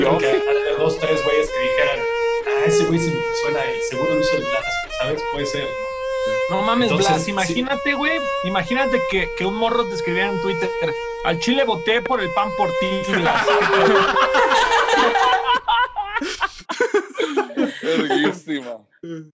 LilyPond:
\new Staff \with { instrumentName = "violin" } { \time 4/4 \tempo 4 = 123 gis'2 cis''4 c''4 | ais'4 gis'4 ais'2 | c''4 cis''8 f''8 dis''8 ais'8 c''4~ | c''2.~ c''8. cis''16~ |
cis''4.~ cis''16 c''4 ais'4~ ais'16~ | ais'1~ | ais'4 c''2 ais'8 gis'8 | g'4 c''4 ais'2 | }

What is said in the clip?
yo. creo que haber dos, tres güeyes que dijeran, ah, ese güey se me suena y seguro lo hizo el Blas, ¿sabes? Puede ser, ¿no? No mames, Entonces, Blas, imagínate, güey, imagínate que, que un morro te escribiera en Twitter, al chile voté por el pan por ti, Blas. Verguísima.